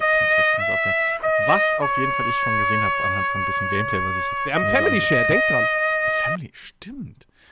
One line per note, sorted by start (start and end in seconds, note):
0.00 0.58 D#5
0.58 1.18 E5
1.22 1.81 D#5
1.81 4.53 C#5
4.54 6.36 D#5